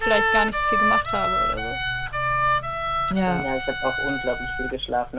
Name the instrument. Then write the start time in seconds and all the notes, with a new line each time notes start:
oboe
0.00 A4
0.52 D5
1.04 E5
1.56 F#5
2.12 D5
2.61 E5
3.15 F#5